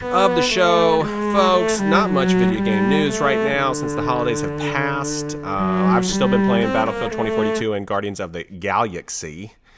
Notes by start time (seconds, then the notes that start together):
0.01 B3
0.49 A3
1.02 G#3
1.53 A3
1.78 G3
2.03 F#3
2.54 G3
3.06 A3
3.53 D3
5.58 F#3
6.11 G3
6.62 C4
6.86 A#3
7.10 A3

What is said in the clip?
of the show. Folks, not much video game news right now since the holidays have passed. Uh, I've still been playing Battlefield 2042 and Guardians of the Galaxy.